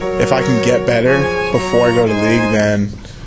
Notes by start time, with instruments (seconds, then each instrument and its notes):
0.00 bassoon F#3, horn F#4, viola A#4, violin C#5
1.03 bassoon F3, horn G#4, viola C#5, violin G#5
1.53 bassoon F#3, horn F#4, violin A#5
1.82 horn F4
2.06 bassoon G#3, horn D#4, viola C5, violin G#5